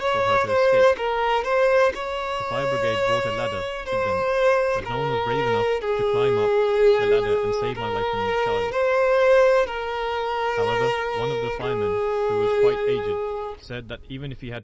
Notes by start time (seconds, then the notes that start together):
0.00 C#5
0.47 C5
0.97 A#4
1.44 C5
1.94 C#5
3.85 C5
4.84 A#4
5.81 G#4
7.75 A#4
8.71 C5
9.66 A#4
11.61 G#4